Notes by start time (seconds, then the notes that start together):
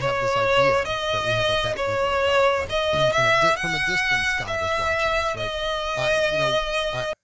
0.00 C#5
0.85 D#5
1.76 C#5
2.69 D#5
3.12 E5
3.56 F#5
4.47 E5
5.36 D#5